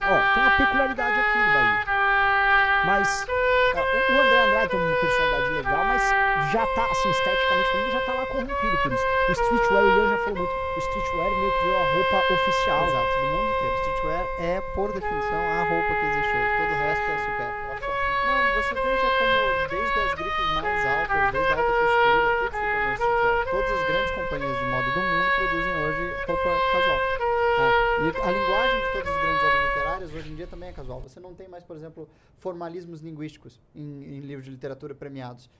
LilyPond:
\new Staff \with { instrumentName = "oboe" } { \time 4/4 \tempo 4 = 64 g'4 gis'4 g'4. b'8 | c''4 b'4 g'4 c''4~ | c''4 cis''8 c''8 ais'4 c''4~ | c''1 |
gis'2. cis''4 | c''4 cis''8 dis''8 gis'8 g'16 c''16 ais'4 | gis'8 ais'8 c''4 cis''2 | c''4 ais'4 c''4 cis''4 | }